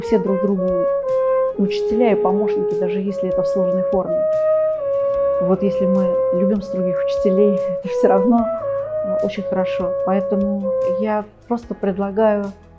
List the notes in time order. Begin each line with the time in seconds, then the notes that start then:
0.00 A#4
0.25 C5
0.55 C#5
1.02 C5
1.54 G#4
3.07 C#5
4.05 D#5
4.78 C#5
5.56 C5
6.59 C#5
7.84 B4
8.36 E5
8.61 C#5
8.83 D#5
9.35 C#5
10.61 C5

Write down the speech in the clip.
все друг другу учителя и помощники, даже если это в сложной форме. Вот если мы любим других учителей, это все равно э, очень хорошо. Поэтому я просто предлагаю